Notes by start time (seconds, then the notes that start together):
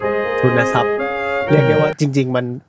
0.00 G#3 G#4 C5 D#5
0.24 A#3
0.49 C4
0.75 G#3
0.97 C#4 C#5 F5
1.46 F#3 A#4 G5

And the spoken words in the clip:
ทุนทรัพย์เรียกได้ว่าจริง ๆ มัน